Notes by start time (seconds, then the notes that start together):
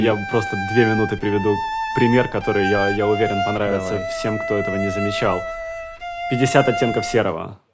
0.00 G5
1.22 A5
2.41 G5
2.98 F5
3.61 E5
5.99 F5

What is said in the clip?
я просто две минуты приведу пример, который, я, я уверен, понравится Давай. всем, кто этого не замечал. 50 оттенков серого.